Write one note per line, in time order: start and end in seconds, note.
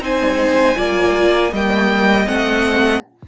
0.00 0.75 C4
0.00 0.75 D#4
0.00 0.77 C5
0.00 1.53 G#5
0.75 1.52 A#3
0.75 1.50 F4
0.75 1.52 D5
1.52 2.27 G3
1.52 2.26 A#3
1.52 3.00 D#5
1.52 2.27 G5
2.26 3.00 A3
2.26 3.00 C4
2.26 3.00 F#5